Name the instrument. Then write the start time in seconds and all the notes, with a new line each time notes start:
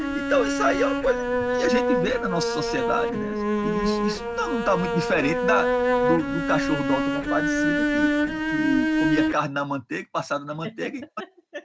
cello
0.00 C#4
1.04 B3
2.10 A#3
3.13 G#3
4.15 A#3
5.20 B3
6.19 C#4
7.24 D4
8.28 D#4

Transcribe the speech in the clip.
Então, isso aí é uma coisa que a gente vê na nossa sociedade, né? E isso, isso não está muito diferente da, do, do cachorro do autocompadecida que, que, que comia carne na manteiga, passada na manteiga,